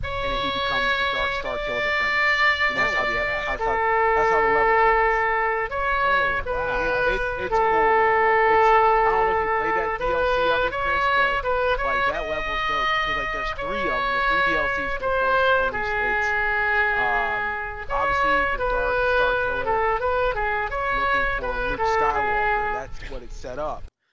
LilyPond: \new Staff \with { instrumentName = "oboe" } { \time 4/4 \tempo 4 = 84 cis''2 d''2~ | d''4 a'2. | cis''4 b'4. a'4.~ | a'2 b'4 cis''4 |
b'8 cis''8 dis''2 cis''4~ | cis''4 c''4 gis'2~ | gis'4 cis''4 b'4. a'8 | b'8 gis'8 cis''4 b'8 a'8 gis'4 | }